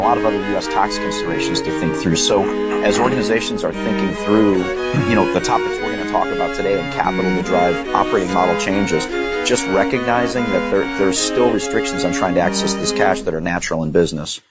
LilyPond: <<
  \new Staff \with { instrumentName = "violin" } { \time 4/4 \tempo 4 = 145 gis'4. ais'8 b'4 ais'4~ | ais'4 gis'2.~ | gis'4 dis''2 fis''8 gis''8~ | gis''4 fis''2 f''4~ |
f''4 fis''4 f''4 dis''4 | f''4 fis''4 f''4 fis''4 | dis''4 f''4 fis''4 dis''4 | f''2 dis''2 | }
  \new Staff \with { instrumentName = "violin" } { \time 4/4 dis'4 gis'8 g'8 gis'2 | g'4 dis'2.~ | dis'4 ais'4 b'4 cis''8 dis''8 | cis''8 b'8 ais'4 gis'2~ |
gis'4 ais'4 gis'4 fis'4 | b'4 ais'4 gis'4 ais'4 | fis'4 b'4 ais'4 gis'4~ | gis'2 ais'4 gis'4 | }
  \new Staff \with { instrumentName = "viola" } { \time 4/4 b8 cis'8 dis'2 e'4 | dis'8 cis'8 b2.~ | b4 dis'4 gis'4 fis'4 | f'4 fis'4 dis'4 cis'4~ |
cis'2 b8 cis'8 dis'4 | gis'4 cis'8 dis'8 f'8 dis'8 cis'4 | b8 cis'8 b4 cis'4 dis'4 | cis'2. c'4 | }
  \new Staff \with { instrumentName = "cello" } { \time 4/4 gis8 ais8 b8 ais8 gis4 cis4 | dis4 gis2.~ | gis4 g4 gis4 ais8 b8 | cis'4 dis'8 ais8 b8 gis8 cis'4 |
cis4 fis4 gis8 ais8 b8 ais8 | gis4 ais8 c'8 cis'8 b8 ais4 | b8 ais8 gis4 ais4 c'4 | cis'2 g4 gis4 | }
>>